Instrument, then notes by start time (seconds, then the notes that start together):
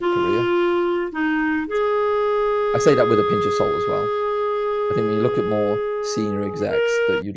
clarinet
0.01 F4
1.11 D#4
1.67 G#4
6.68 A#4